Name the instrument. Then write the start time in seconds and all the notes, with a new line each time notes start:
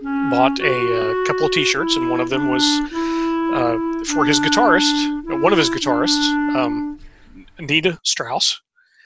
clarinet
0.00 C#4
0.57 F#4
1.75 E4
2.29 D4
2.90 E4
4.06 D4
5.23 E4
5.80 D4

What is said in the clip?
bought a, uh couple of T-shirts, and one of them was uh, for his guitarist, uh, one of his guitarists, um, Nita Strauss,